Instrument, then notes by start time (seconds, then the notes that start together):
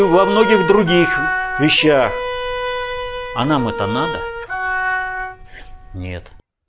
oboe
0.00 A#4
0.85 F#4
1.77 B4
3.56 A#4
4.48 F#4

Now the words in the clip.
во многих других вещах. А нам это надо? Нет.